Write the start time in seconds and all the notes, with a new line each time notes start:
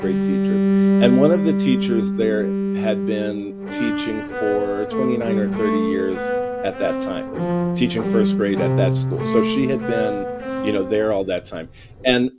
0.00 G3
3.68 D4
4.30 B3
4.91 A3
5.23 G3
5.54 A3
6.13 B3
6.73 C4
7.37 F3
8.01 G3
8.57 C3
9.20 A3
9.81 B3
10.40 C4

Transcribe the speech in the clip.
grade teachers, and one of the teachers there had been teaching for 29 or 30 years at that time, teaching first grade at that school. So she had been you know there all that time. And